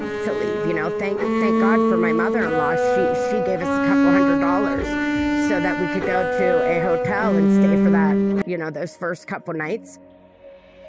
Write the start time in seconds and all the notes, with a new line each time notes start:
0.00 G#3
1.23 A3
2.45 B3
3.60 C#4
4.82 D4
6.03 B3
7.20 G3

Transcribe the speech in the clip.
to leave. You know, thank thank God for my mother-in-law. She she gave us a couple hundred dollars so that we could go to a hotel and stay for that. You know, those first couple nights.